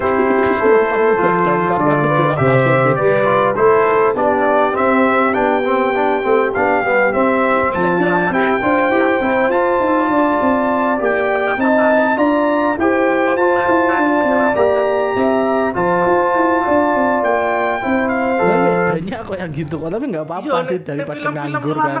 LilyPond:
<<
  \new Staff \with { instrumentName = "trumpet" } { \time 4/4 \tempo 4 = 101 c''2. d''4 | e''4 d''4 c''4 d''4 | e''4 g''2 f''4 | e''4 a''4 g''2 |
a''2~ a''8 g''4 a''8~ | a''8 ais''4 g''4 a''4.~ | a''8 ais''2 a''4.~ | a''4 g''4. f''4. | }
  \new Staff \with { instrumentName = "horn" } { \time 4/4 g'4 a'2~ a'8 b'8 | c''4 b'4 a'4 g'4~ | g'1~ | g'4 f'4 g'8 c''4.~ |
c''4 d''2~ d''8 dis''8~ | dis''8 d''4 c''2 d''8~ | d''4. e''4 c''4. | d''2 c''2 | }
  \new Staff \with { instrumentName = "trombone" } { \time 4/4 e'2 f'2 | g'4. f'8 e'4 d'4 | c'4 d'8 c'8 d'8 c'8 d'8 b8 | c'4. d'8 e'8 f'8 g'8 e'8 |
f'2~ f'8 g'4 dis'8~ | dis'8 f'4 g'4 f'4.~ | f'8 g'2 f'4.~ | f'2 e'4 a'4 | }
  \new Staff \with { instrumentName = "tuba" } { \time 4/4 c'4 a4 f4 d4 | c4 g4 a4 b4 | c'4 b4. a8 b8 g8 | c'4 f4 c'8 d'8 e'8 c'8 |
f'8 dis'8 d'8 c'4 ais4 c'8~ | c'8 d'4 e'4 f'8 e'8 d'8 | c'8 ais4 c'4 f8 f'8 e'8 | d'8 c'8 ais4 c'4 f4 | }
>>